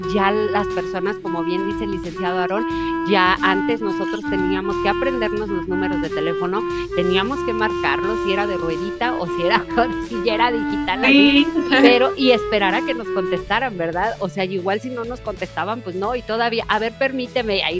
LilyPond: \new Staff \with { instrumentName = "clarinet" } { \time 4/4 \tempo 4 = 143 fis'2. e'4~ | e'4 fis'4 e'2 | d'4 e'4 d'4 f'4~ | f'4 e'8 d'4 g'4 f'8~ |
f'8 g'4 f'2~ f'8~ | f'4. e'8 f'4 e'4 | f'8 e'8 d'4 c'8 d'8 e'8 f'8 | g'4 gis'4 e'4 fis'4 | }